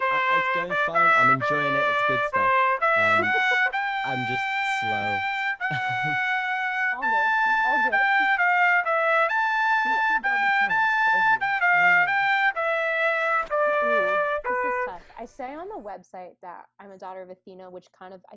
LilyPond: \new Staff \with { instrumentName = "trumpet" } { \time 4/4 \tempo 4 = 129 c''4. d''8 e''4 d''4~ | d''4 c''4 e''4 fis''4 | g''1 | fis''2. a''4~ |
a''4 g''4 f''4 e''4 | a''2 g''4 a''4~ | a''8 g''8 f''4 g''4 e''4~ | e''4 d''2 b'4 | }